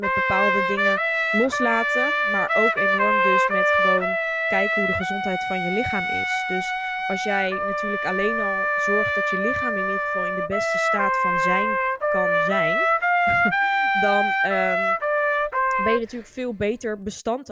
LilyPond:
\new Staff \with { instrumentName = "trumpet" } { \time 4/4 \tempo 4 = 120 c''4. d''8 e''4 d''4~ | d''4 e''8 d''8 c''4 d''4 | e''2 fis''2~ | fis''2. d''4~ |
d''1~ | d''4 e''4 c''2 | d''4 e''4 f''4 g''4~ | g''4 e''4 d''4 c''4 | }